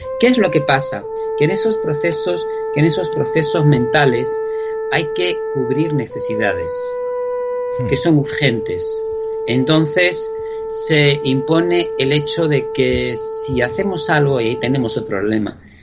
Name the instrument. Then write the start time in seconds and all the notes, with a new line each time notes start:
horn
0.00 C5
1.00 A4
6.09 B4
8.14 A4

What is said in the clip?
¿Qué es lo que pasa? Que en esos procesos, que en esos procesos mentales hay que cubrir necesidades hmm. que son urgentes. Entonces se impone el hecho de que si hacemos algo, y ahí tenemos otro problema,